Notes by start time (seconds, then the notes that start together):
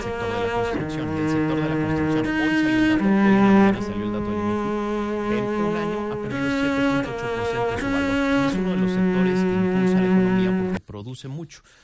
0.00 A#3
0.78 D#3
2.25 D#4
2.99 G3
3.74 G#3
6.31 C#4
7.04 A#3
7.80 C#4
8.52 F#3